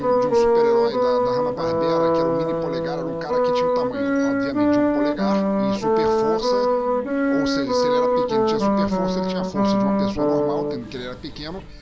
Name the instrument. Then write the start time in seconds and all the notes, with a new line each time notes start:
bassoon
0.00 B3
0.29 A#3
0.91 B3
1.56 E3
3.27 B3
3.93 C#4
4.53 D4
5.17 G3
5.80 A3
6.40 B3
7.04 C#4
7.66 B3
8.28 A3
8.58 G3
8.89 F#3
9.54 G3
10.14 D3